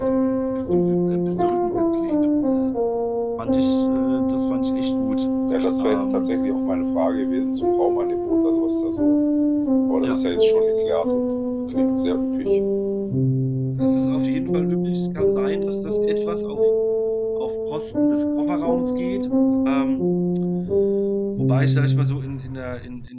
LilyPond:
\new Staff \with { instrumentName = "tuba" } { \time 4/4 \tempo 4 = 87 c'4 f4 f'8 e'8 d'8 c'8 | ais4 c'2.~ | c'2. f'4 | e'4 d'4 c'4 a4 |
b4 c'4 g4 c4 | c'4 f4 g4 gis4 | a2 d'4 b4 | c'4 f4 g4 c4 | }